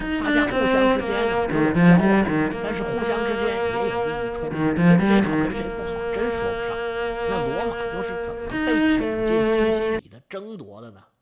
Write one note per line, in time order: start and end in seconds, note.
0.00 0.24 D#4
0.24 0.49 D4
0.51 0.99 C4
0.99 1.49 A#3
1.51 1.75 D#3
1.75 1.99 F3
1.99 2.24 G3
2.28 2.51 D#3
2.51 4.51 A#3
4.51 4.76 D#3
4.77 4.99 F3
4.99 5.24 G3
5.25 5.50 D#3
5.50 8.50 A#3
8.51 8.99 D#4
8.99 9.99 A3